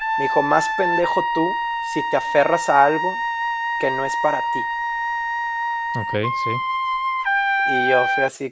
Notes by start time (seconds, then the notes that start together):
0.00 A5
1.01 A#5
6.22 C6
7.25 G5